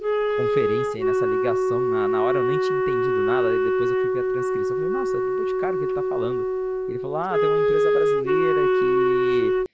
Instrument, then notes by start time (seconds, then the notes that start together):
clarinet
0.00 G#4
0.97 F#4
7.29 G#4
8.23 F#4